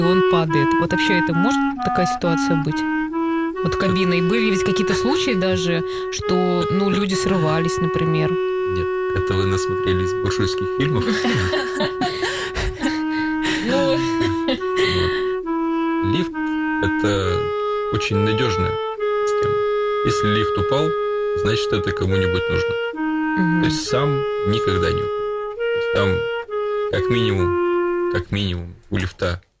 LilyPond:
\new Staff \with { instrumentName = "clarinet" } { \time 4/4 \tempo 4 = 68 fis'8 e'8 dis'8 cis'8 b8 cis'8 dis'8 e'8 | fis'2. gis'4 | fis'1~ | fis'2~ fis'8 dis'4 e'8~ |
e'8 fis'4 e'4 dis'4 gis'8~ | gis'8 a'4 gis'2~ gis'8~ | gis'4 ais'4 dis'4 gis'4~ | gis'4 ais'4 gis'8 fis'8 f'4 | }